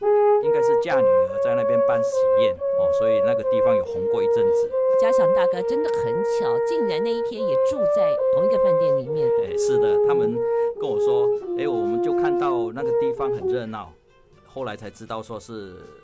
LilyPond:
\new Staff \with { instrumentName = "horn" } { \time 4/4 \tempo 4 = 141 gis'4 ais'4 c''4 cis''4~ | cis''4 c''4 cis''2 | c''4 ais'2 c''4~ | c''4 ais'2.~ |
ais'4~ ais'16 c''4 d''4 c''8.~ | c''4~ c''16 ais'4 gis'4.~ gis'16~ | gis'16 ais'4 gis'4. fis'16 f'4~ | f'2 ais'4 gis'8 fis'8 | }